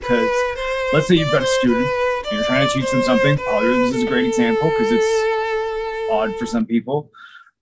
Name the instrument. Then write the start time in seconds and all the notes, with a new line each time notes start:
violin
0.02 B4
0.55 C5
1.16 D5
1.38 C5
1.67 B4
2.24 D5
2.80 C5
3.37 B4
3.91 A4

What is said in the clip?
Because let's say you've got a student you're trying to teach them something. Polyrhythms is a great example because it's odd for some people.